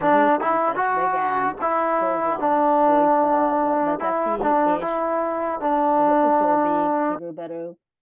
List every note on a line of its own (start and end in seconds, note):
0.01 0.40 D4
0.40 0.75 E4
0.75 1.55 F#4
1.61 2.39 E4
2.39 3.99 D4
3.99 4.39 E4
4.41 4.80 D4
4.80 5.60 E4
5.60 7.19 D4